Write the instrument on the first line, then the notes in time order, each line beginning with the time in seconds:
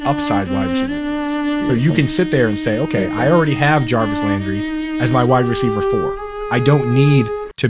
viola
0.00 D4
0.46 C4
0.88 D4
1.77 D#4
3.99 D4
4.40 D#4
5.28 G4
6.17 G#4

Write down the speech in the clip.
upside wide receiver threes. So you can sit there and say, okay, Beautiful. I already have Jarvis Landry as my wide receiver four. I don't need to